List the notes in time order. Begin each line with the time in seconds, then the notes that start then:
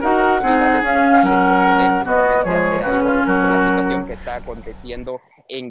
0.00 D#4 F#4 A#4 F#5
0.42 C4 D#4 G#4
0.82 C#4 F5
1.22 F#3 A#4 F#5
2.04 B3 F#4 D#5
2.42 F3 G#3 G#4 C#5
2.82 C#3 C#4 F#4 B4
3.06 F4
3.24 F#3 F#4 A#4